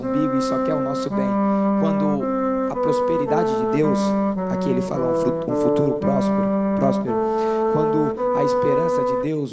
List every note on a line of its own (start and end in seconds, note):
0.00 1.09 C4
1.09 2.18 G3
2.18 2.72 C4
2.72 3.25 B3
3.25 3.79 A3
3.81 4.35 G3
4.35 4.89 F#3
4.92 5.46 E3
5.46 6.00 D3
6.00 7.05 G3
7.05 8.14 A3
8.16 9.25 B3